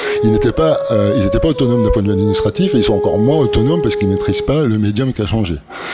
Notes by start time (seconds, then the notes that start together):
0.00 G#4
0.51 C#5
1.52 B4
2.04 A4
2.53 G#4